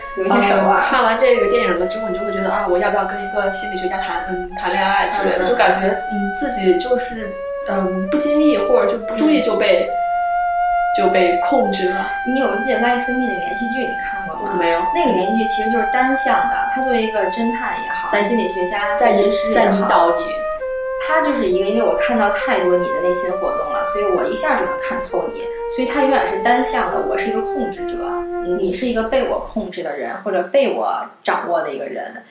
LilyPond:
\new Staff \with { instrumentName = "flute" } { \time 4/4 \tempo 4 = 67 cis''4. dis''8 e''4 fis''4~ | fis''4 gis''4 fis''2 | cis''4 d''4 e''4 f''4~ | f''4 g''2. |
a''4 g''2 a''4~ | a''4 d''4 dis''4 c''4 | d''4 c''4 d''4 c''4 | ais'4 a'4 g'4 f'4 | }